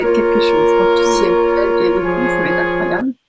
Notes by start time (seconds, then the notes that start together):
0.00 A#3 F4 A#4 C#5
2.02 F3 G#4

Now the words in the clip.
être quelque chose. En plus, il y a Michel qui est avec vous, ça va être incroyable.